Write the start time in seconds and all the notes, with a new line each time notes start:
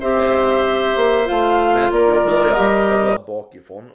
0.00 C4 G4 C5 E5
0.96 A#3
1.24 A3 F4 F5
1.91 A#3 A#4 D5
2.24 G#3
2.53 G3 G4 D#5